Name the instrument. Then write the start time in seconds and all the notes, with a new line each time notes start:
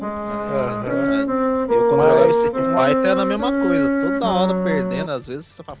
bassoon
0.00 G#3
0.86 C#4
1.26 C4
1.67 A#3
2.52 C4
3.37 C#4
4.22 F#3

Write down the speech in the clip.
Não, isso uhum. é verdade. Eu quando Mas jogava Street uma... Fighter era a mesma coisa, toda hora perdendo, às vezes